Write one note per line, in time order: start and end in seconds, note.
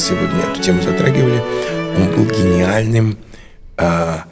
0.00 0.28 A3
0.00 1.12 C#4
0.00 0.28 C#5
0.00 0.57 E5
0.28 0.56 G#3
0.28 0.57 B4
0.56 1.12 F#3
0.56 1.97 A4
0.56 0.84 F#5
0.84 1.12 E5
1.13 1.67 B3
1.13 1.39 D4
1.13 2.25 D5
1.39 1.67 F#4
1.67 2.22 E3
1.67 2.82 E4
1.98 2.25 G#4
2.22 2.79 A3
2.22 2.81 A4
2.22 2.81 C#5